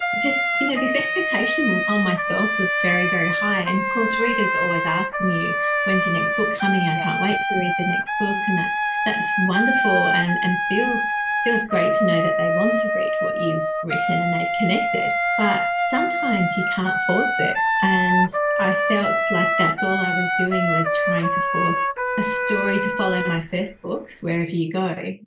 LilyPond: \new Staff \with { instrumentName = "trumpet" } { \time 4/4 \tempo 4 = 82 f''4 dis''2 d''4~ | d''4 c''2 d''4~ | d''4 g''2 gis''4~ | gis''4 g''4 gis''2 |
dis''2. f''4~ | f''2. fis''4 | a''4 d''4 e''4 fis''4 | e''8 d''8 cis''4 b'2 | }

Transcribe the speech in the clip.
just, you know, this expectation on myself was very, very high. And of course, readers are always asking you, when's your next book coming? I yeah. can't wait to read the next book. And that's, that's wonderful and, and feels, feels great to know that they want to read what you've written and they've connected. But sometimes you can't force it. And I felt like that's all I was doing was trying to force a story to follow my first book, Wherever You Go.